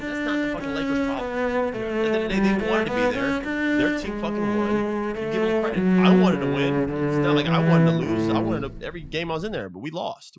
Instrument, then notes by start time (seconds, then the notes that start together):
cello
0.00 D4
0.60 C#4
1.18 B3
1.73 A3
2.31 G3
2.59 A3
2.86 B3
3.14 C#4
3.44 D4
4.05 G#3
5.15 A3
5.76 F#3
6.32 C#3
6.88 D3
7.44 E3
8.04 A2